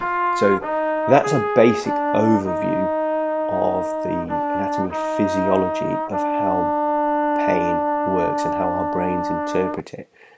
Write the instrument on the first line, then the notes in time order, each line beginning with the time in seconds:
trombone
0.00 F4
0.63 D#4
1.22 G#4
1.84 D4
2.44 D#4
4.28 D4
4.89 D#4
6.10 D4